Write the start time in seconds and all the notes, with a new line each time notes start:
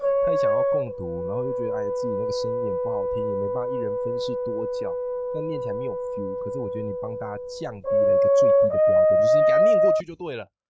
0.00 C#5
0.86 B4
7.83 C#5
8.70 D#5